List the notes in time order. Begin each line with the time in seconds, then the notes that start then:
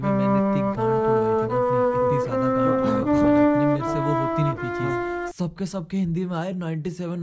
0.01 G3
0.76 A3
1.48 B3
2.29 C4
3.03 D4
3.79 E4
4.56 F4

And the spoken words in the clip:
में मैंने इतनी गांड तोड़वाई थी ना अपनी हाँ। इतनी ज़्यादा गांड तोड़वाई थी मैंने अपनी मेरे से वो होती नहीं थी हाँ। चीज़ सबके सबके हिंदी में आए 97